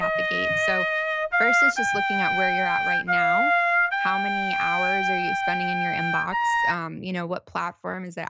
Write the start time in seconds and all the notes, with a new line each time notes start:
0.00 D#5
1.31 F5
1.75 G5
3.06 F5
3.90 G5
6.31 A#5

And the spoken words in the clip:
out the gate. So First is just looking at where you're at right now. How many hours are you spending in your inbox? Um, you know, what platform is it?